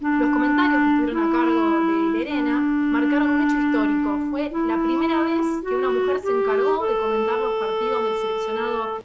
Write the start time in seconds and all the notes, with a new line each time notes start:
0.00 D4
1.11 E4
2.25 D4
4.51 E4
5.62 F#4
6.22 G4
6.79 A4